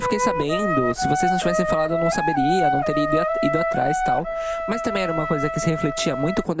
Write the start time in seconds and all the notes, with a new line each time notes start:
0.00 B4
0.47 D#5
0.95 F#5
1.41 D#5
1.88 E5
2.12 G#5
2.35 F#5
2.82 D#5
3.27 E5
3.73 F#5
4.23 E5